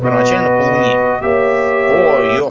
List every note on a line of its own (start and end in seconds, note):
0.00 1.21 B3
0.00 1.21 F#4
0.00 1.20 B4
0.00 1.21 D#5
1.21 2.41 A#3
1.21 2.41 G4
1.21 2.41 C#5
1.21 2.41 E5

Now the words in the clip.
первоначально по Луне по ее